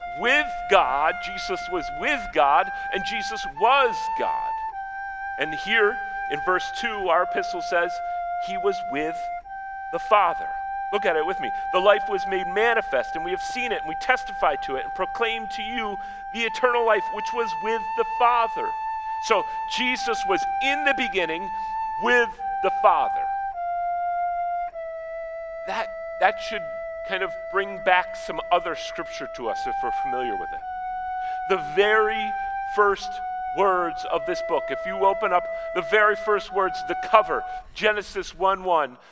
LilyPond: \new Staff \with { instrumentName = "flute" } { \time 4/4 \tempo 4 = 51 f''2 g''4 a''4 | g''2 f''2 | g''1~ | g''2 a''2~ |
a''4 g''4 a''4 g''4 | f''4 e''2.~ | e''4 g''4 fis''4 g''4 | fis''4 e''2 fis''4 | }